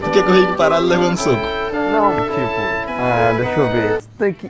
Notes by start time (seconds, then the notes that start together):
0.00 B3 D4 G4 D5
0.58 C4 E5
0.86 D4 F5
1.15 C#4 E4 A4 G5
1.70 D4 F5
2.02 E5
2.27 C#4 E4 A5
2.86 B3 B4 G#5
3.14 A3
3.41 B3 D#4 F#5
3.74 A4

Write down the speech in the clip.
Tu quer fique parado levando soco? Não, tipo. Ah, deixa eu ver. Tu tem que.